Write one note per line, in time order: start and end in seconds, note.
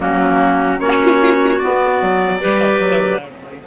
0.00 0.79 F#3
0.00 0.78 A#3
0.00 0.81 C#4
0.00 0.80 F#4
0.79 1.59 A#3
0.79 1.59 C#4
0.79 2.40 F#4
0.79 1.59 C#5
1.59 2.40 B3
1.59 2.01 B3
1.59 3.19 D5
2.01 2.41 F#3
2.40 2.79 G3
2.40 3.19 G4
2.40 3.19 B4
2.79 3.19 F#3